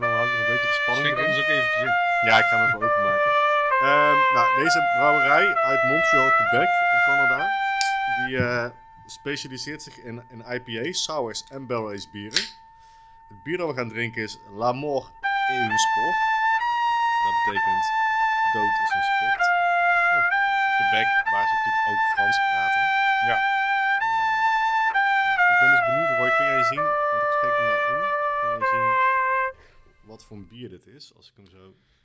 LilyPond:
\new Staff \with { instrumentName = "trumpet" } { \time 4/4 \tempo 4 = 65 d''4~ d''16 dis''8. f''4 d''4 | c''4 f''4 e''4 f''4 | g''4 a''2.~ | a''1~ |
a''8 g''8 a''4 ais''4 a''4~ | a''8 g''8 f''4 g''4 a''4 | g''2 a''4 g''8 f''8 | e''4 d''2 c''4 | }